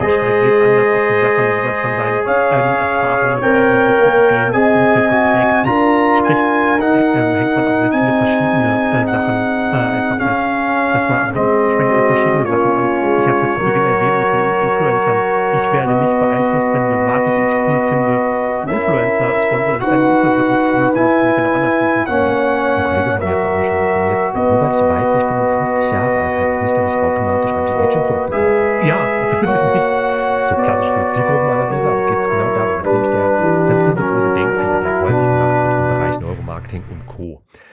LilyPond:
<<
  \new Staff \with { instrumentName = "trumpet" } { \time 4/4 \tempo 4 = 53 dis''2 f''4 g''4 | gis''4 ais''8 gis''8 fis''4 gis''4 | fis''4 f''4 dis''4 cis''4~ | cis''2 dis''2~ |
dis''8 e''4 fis''4 gis''4 fis''8~ | fis''8 e''4 dis''2~ dis''8~ | dis''4 e''4 fis''4 d''4 | cis''4 b'4 ais'4 b'4 | }
  \new Staff \with { instrumentName = "horn" } { \time 4/4 c''2 cis''2 | dis''4 ais'2 gis'4~ | gis'2~ gis'8 fis'8 f'4 | ais'2 b'2~ |
b'8 ais'4 b'2 cis''8~ | cis''8 ais'4 b'2~ b'8~ | b'2 cis''4. b'8 | ais'4 b'8 g'8 fis'2 | }
  \new Staff \with { instrumentName = "trombone" } { \time 4/4 gis'2. ais'4 | gis'8 fis'8 f'4 dis'2~ | dis'4 cis'4 c'4 cis'4 | fis'1~ |
fis'8 e'4 fis'4 e'4 cis'8~ | cis'8 fis'2.~ fis'8~ | fis'4 gis'4 fis'2~ | fis'8 e'8 d'4 cis'8 d'16 e'16 d'4 | }
  \new Staff \with { instrumentName = "tuba" } { \time 4/4 gis2 cis'4 c'8 ais8 | c'4 d'4 dis'4 c'4~ | c'4 cis'4 gis4 ais8 gis8 | fis2 b2~ |
b8 cis'4 dis'4 e'4 ais8~ | ais8 fis4 b2~ b8~ | b8 ais8 gis4 ais4 b4 | fis4 g8 e8 fis4 b,4 | }
>>